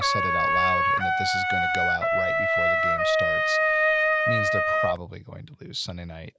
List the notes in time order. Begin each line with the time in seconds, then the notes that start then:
0.00 C#5
0.99 F#5
2.00 E5
2.97 D#5